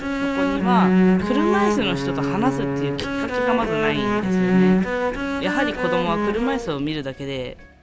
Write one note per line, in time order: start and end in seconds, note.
0.00 0.59 C#4
0.59 1.20 F#3
1.20 1.78 G#3
1.78 2.99 C#3
3.02 3.29 C#4
3.29 3.59 B3
3.64 3.95 A3
3.95 4.22 G#3
4.22 4.83 F#3
4.83 5.14 B3
5.14 5.44 C#4
5.44 5.74 D4
5.75 6.05 B3
6.05 6.35 G#3
6.35 6.65 A#3